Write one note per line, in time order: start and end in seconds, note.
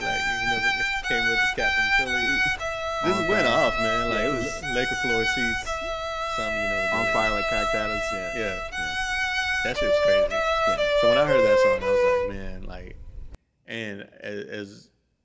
0.00 1.03 G5
1.03 1.54 F#5
1.58 2.05 G5
2.05 2.57 F#5
2.59 4.62 E5
4.62 5.64 F#5
5.65 8.71 E5
8.71 9.74 F#5
9.75 10.26 D5
10.30 10.77 E5
10.77 11.27 D5
11.27 11.78 C5
11.81 12.32 B4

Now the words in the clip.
like you know, the, came with this cat from Philly. Just went fire. off, man. Yeah, Like it was- Laker floor seats, something you know. The On Dilly. fire like cracked at us. Yeah, Yeah. yeah, That shit was crazy. Yeah. So when I heard that song, I was like, man, like, and as, as